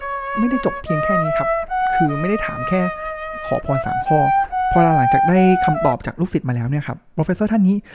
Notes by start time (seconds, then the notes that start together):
0.00 C#5
0.85 D#5
1.23 E5
1.68 F#5
2.07 D#5
3.64 E5
3.83 F#5
4.05 G5
4.49 F#5
4.89 G5
5.33 F#5
5.73 E5